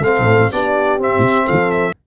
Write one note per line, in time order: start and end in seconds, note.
0.00 0.48 A3
0.00 0.51 C4
0.00 0.51 A4
0.00 0.51 F5
0.51 0.98 B3
0.51 0.99 D4
0.51 1.45 G4
0.51 1.00 D5
0.98 1.46 C4
0.98 1.93 C4
0.98 1.47 E5
1.45 1.93 F3
1.45 1.93 A4
1.45 1.71 F5
1.71 1.93 E5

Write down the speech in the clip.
es, glaube ich, wichtig,